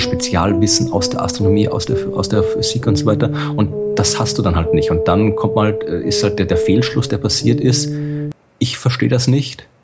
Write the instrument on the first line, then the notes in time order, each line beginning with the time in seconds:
tuba
0.00 B3
0.48 E4
0.95 B3
1.40 A3
1.88 G3
2.31 A3
2.82 D3
3.69 G#3
4.63 A3
6.01 G#3
6.48 A3
6.93 C#3
7.40 D3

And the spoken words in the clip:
Spezialwissen aus der Astronomie, aus der, aus der Physik und so weiter. Und das hast du dann halt nicht. Und dann kommt mal, halt, ist halt der, der Fehlschluss, der passiert ist, ich verstehe das nicht,